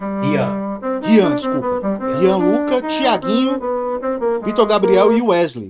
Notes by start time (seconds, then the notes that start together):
0.00 G3
0.81 C4
1.01 D#4
1.21 D4
1.41 C4
1.60 B3
1.82 G3
1.99 C4
2.37 D4
2.82 D#4
3.21 C4
3.59 B3
4.01 C4
4.19 A#3
4.41 G#3
4.80 A#3